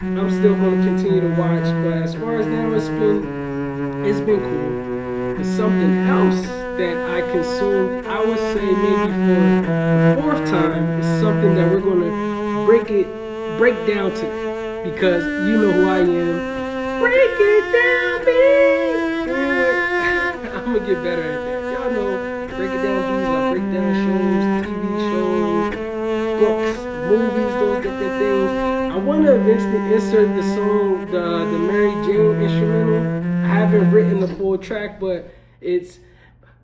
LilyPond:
\new Staff \with { instrumentName = "cello" } { \time 4/4 \tempo 4 = 56 fis4 e4 dis4 cis4 | b,4 fis4 b4. a8 | gis8 fis8 e8 dis8 e4 gis4 | a2 d'4 c'4 |
f'4 e'4 f'4 b4~ | b4 c'4 g4 gis4 | a4 b4 c'4 g4~ | g4 gis4 e4 f4 | }